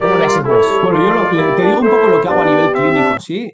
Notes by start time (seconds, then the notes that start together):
0.00 G3 G4 A#4 D5
0.26 F4
0.44 A3 E4 A4 C#5
0.68 G3
0.89 F3 F4 D5
1.34 A#3 E4 G4
1.60 D4
1.81 A3 E4 A4 C5
2.24 B3 D4 G4 D5
2.73 C4 E5
2.94 D4